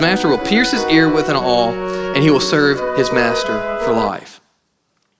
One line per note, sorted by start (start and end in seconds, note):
0.00 0.34 B2
0.00 0.36 D#4
0.00 1.38 B4
0.00 1.37 F#5
0.34 0.68 C#3
0.34 0.70 E4
0.71 1.04 D#3
0.71 3.41 F#4
1.04 1.37 E3
1.37 2.74 F#3
1.37 2.75 A#4
1.37 2.74 C#5
2.74 3.08 B3
2.74 4.09 B4
2.74 3.41 D#5
3.08 3.42 A#3
3.41 3.77 G#3
3.41 4.09 G#4
3.41 4.09 E5
3.78 4.09 A#3